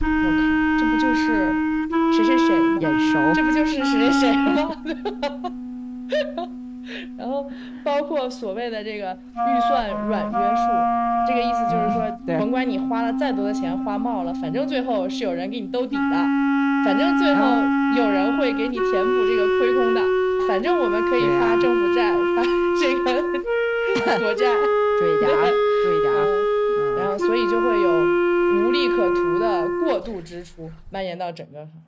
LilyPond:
\new Staff \with { instrumentName = "clarinet" } { \time 4/4 \tempo 4 = 64 dis'2 e'4 dis'4 | cis'4 b2.~ | b2 ais8 gis8 ais4~ | ais4 c'2.~ |
c'4 cis'2. | fis'2 f'2~ | f'4 ais'4 gis'2~ | gis'4 f'2. | }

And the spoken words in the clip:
我靠，这不就是谁谁谁吗？眼熟。这不就是谁谁谁吗？然后包括所谓的这个预算软约束，这个意思就是说，嗯甭管你花了再多的钱花冒了，反正最后是有人给你兜底的，反正最后啊有人会给你填补这个亏空的，反正我们可以发政府债，发这个国债，注意点儿，注意点儿。嗯，嗯，然后所以就会有无利可图的过度支出蔓延到整个行业。